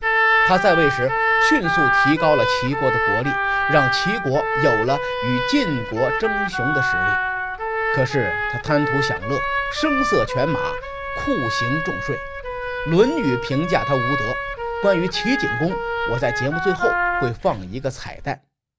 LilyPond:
\new Staff \with { instrumentName = "oboe" } { \time 4/4 \tempo 4 = 111 a'4 g'4 a'4 g'4 | b'4 a'4 g'2 | a'4 b'2 a'8 g'8 | fis'2 a'4 gis'4 |
a'4 cis''4 d''4 b'4 | cis''2. b'4 | ais'4 cis''2 ais'4 | gis'4 ais'4 gis'8 fis'8 f'4 | }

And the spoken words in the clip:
他在位时迅速提高了齐国的国力，让齐国有了与晋国争雄的实力。可是他贪图享乐，声色犬马，酷刑重税，《论语》评价他无德。关于齐景公，我在节目最后会放一个彩蛋。